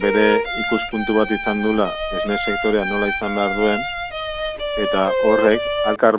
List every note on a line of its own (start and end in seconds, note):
0.00 0.45 A#4
0.45 0.90 F5
0.91 1.83 G5
1.84 2.28 D#5
2.28 2.73 F5
2.78 3.22 G5
3.22 4.11 F5
4.11 4.56 D#5
4.59 5.05 D5
5.05 5.50 C5
5.51 5.96 D5